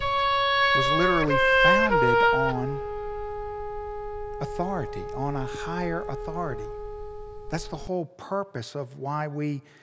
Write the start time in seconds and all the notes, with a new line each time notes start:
0.00 C#5
1.28 C5
1.90 A#4
2.53 G#4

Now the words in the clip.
was literally founded on authority, on a higher authority. That's the whole purpose of why we